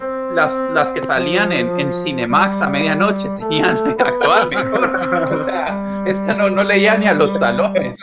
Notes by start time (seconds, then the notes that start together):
0.00 C4
1.14 F3
2.28 G3
3.40 A3
3.96 B3
4.50 C4
5.67 G3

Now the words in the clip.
las, las que salían en, en Cinemax a medianoche tenían actuar mejor. O sea, esta no, no leía ni a los talones,